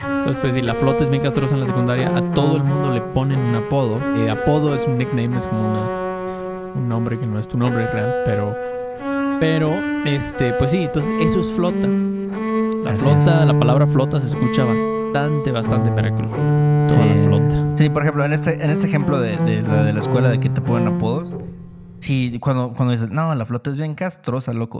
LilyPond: \new Staff \with { instrumentName = "double bass" } { \time 4/4 \tempo 4 = 90 cis'8 c'8 ais4 gis8 fis8 f8 cis8 | fis4 gis4 cis'8 b8 ais8 gis8 | fis2.~ fis8 b8~ | b4. cis'4 d'4 b8~ |
b8 a4 g4 a4 d8~ | d4. a2 a,8~ | a,8 d2.~ d8 | g8 f8 e8 d8 c4 f4 | }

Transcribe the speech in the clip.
Entonces, pues si la flota es bien castrosa en la secundaria, a todo el mundo le ponen un apodo. Eh, apodo es un nickname, es como una, un nombre que no es tu nombre real, pero, pero, este, pues sí, entonces eso es flota. La Así flota, es. la palabra flota se escucha bastante, bastante en Veracruz. Toda la flota. Sí, por ejemplo, en este, en este ejemplo de, de la de la escuela de que te ponen apodos, sí, cuando, cuando dices, no, la flota es bien castrosa, loco.